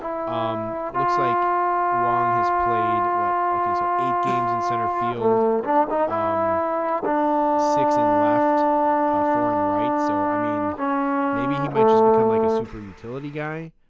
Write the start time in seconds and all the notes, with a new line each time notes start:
0.00 E4
0.94 F4
5.16 A3
5.63 D4
5.90 D#4
6.09 E4
7.04 D4
10.77 C#4
11.71 A3